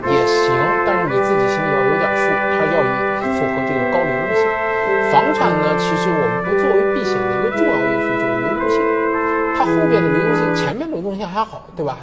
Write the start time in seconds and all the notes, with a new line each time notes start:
0.00 A3 F4 A4 C5
1.06 G3 G4 B4 D5
3.21 C4 C5 E5
3.75 B3
4.27 A3 A4
4.86 G3
5.37 F3 D5
6.44 G3 G4 B4
6.97 F#4
7.50 G#3 E4 E5
8.59 A3 C5
9.13 A4
9.62 E3 G#4 B4
10.21 D4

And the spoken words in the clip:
也行，但是你自己心里要有点数，它要以符合这个高流动性。房产呢，其实我们不作为避险的一个重要因素就是流动性，它后边的流动性，前面流动性还好，对吧？